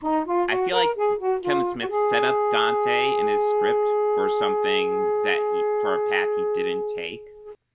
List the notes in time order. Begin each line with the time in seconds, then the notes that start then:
0.02 D#4
0.25 F4
0.47 F#4
0.71 A#4
0.95 G#4
1.18 F#4
1.40 F4
1.80 F#4
1.88 G#4